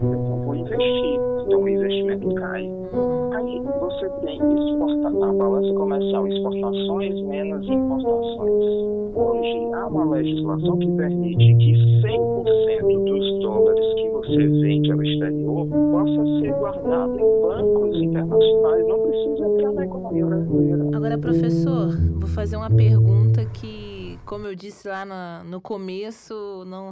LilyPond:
\new Staff \with { instrumentName = "tuba" } { \time 4/4 \tempo 4 = 82 b,4 b4 g4 fis4 | b4 cis'4 d'4 g4~ | g2~ g8 c'8 ais8 gis8~ | gis8 ais4 dis4 f4 ais,8~ |
ais,8 ais8 a8 g4 a4 d8~ | d4. d'4 cis'8 b8 a8 | gis8 e8 a4. gis8 fis8 e8 | d4 e4 e,4 a,4 | }